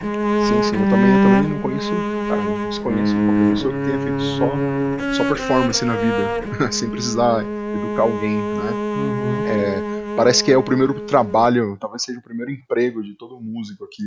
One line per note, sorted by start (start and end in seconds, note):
0.02 0.73 G#3
0.75 1.43 G3
1.43 2.86 G#3
2.87 3.58 G#2
3.59 4.99 C#3
4.99 5.35 C#4
5.38 5.70 C4
5.70 6.42 A#3
6.44 11.44 G#3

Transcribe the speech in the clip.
Sim, sim, eu também, eu também não conheço, cara, não desconheço qualquer pessoa que tenha feito só, só performance na vida, sem precisar educar alguém, né, uhum. é, parece que é o primeiro trabalho, talvez seja o primeiro emprego de todo músico aqui,